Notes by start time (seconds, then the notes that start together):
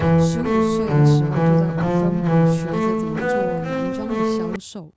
0.00 E3
0.44 A3
0.88 D3
1.35 E3
1.81 F3
2.27 E3
2.71 A3
3.20 B3
3.64 C4
4.09 A3